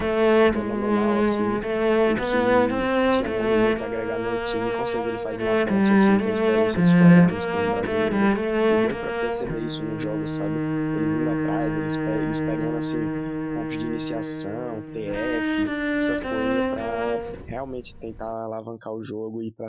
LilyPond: \new Staff \with { instrumentName = "cello" } { \time 4/4 \tempo 4 = 111 a4 gis2 a4 | b4 c'4 a4 ais4~ | ais2 a8 g4 a8~ | a8 f4 ais4 a8 g8 a8~ |
a8 ais4 dis2~ dis8~ | dis1~ | dis1 | dis'4 d'4 c'4 ais4 | }